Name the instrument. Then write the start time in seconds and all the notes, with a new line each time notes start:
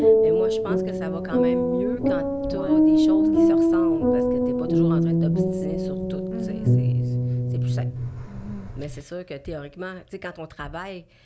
tuba
0.00 A3
0.67 F#3
1.32 B3
2.03 C#4
2.67 D#4
3.34 E4
4.01 B3
4.67 E3
5.33 F#3
6.65 B2